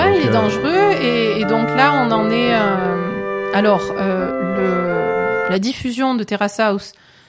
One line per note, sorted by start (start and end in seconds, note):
0.00 0.70 G3
0.00 1.41 G4
0.00 0.70 B4
0.00 0.67 D5
0.67 1.40 E3
0.67 1.40 C#5
0.67 1.37 E5
1.40 2.08 D3
1.40 2.09 A4
1.40 2.08 D5
1.40 2.10 F5
2.08 2.43 E3
2.08 4.88 G4
2.08 2.78 C5
2.08 2.76 E5
2.45 2.78 F3
2.76 4.16 G3
2.76 4.18 B4
2.76 4.16 D5
4.16 4.51 C4
4.16 5.56 C5
4.16 4.87 E5
4.54 4.89 B3
4.87 5.56 A3
4.87 5.56 A4
4.87 5.56 F5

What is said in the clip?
Ouais, Donc, il est euh, dangereux. Et, et donc là, on en est. Alors, euh, le, la diffusion de Terrace House